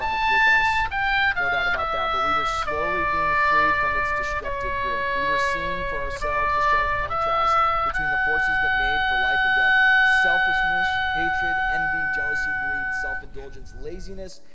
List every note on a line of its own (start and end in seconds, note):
0.00 0.88 A5
0.90 1.34 G5
1.35 1.77 F5
1.77 2.66 E5
2.66 4.42 D5
4.43 6.19 C#5
6.20 7.09 D5
7.09 7.93 E5
7.93 13.23 F#5